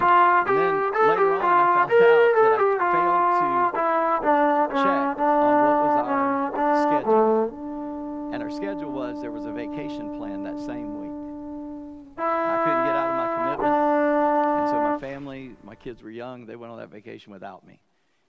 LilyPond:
\new Staff \with { instrumentName = "trombone" } { \time 4/4 \tempo 4 = 128 f'4 g'4 a'8 g'8 f'4 | ais'4 a'8 g'8 f'2 | e'4 d'4 cis'4 d'4~ | d'4 cis'4 d'4 a4 |
d'1~ | d'1~ | d'2 e'2~ | e'4 d'2. | }